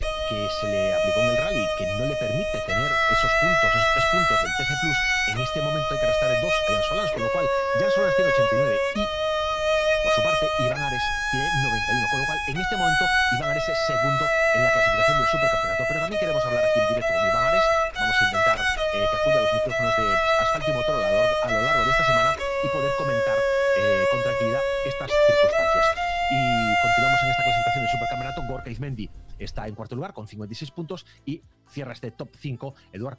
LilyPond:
\new Staff \with { instrumentName = "violin" } { \time 4/4 \tempo 4 = 67 dis''2. e''4~ | e''4 fis''4 dis''2 | cis''2 dis''2 | gis''2 fis''4 e''4~ |
e''2 dis''4 e''4 | fis''8 e''16 fis''16 dis''4 e''4 dis''4 | e''4 cis''2. | d''8 e''8 f''2. | }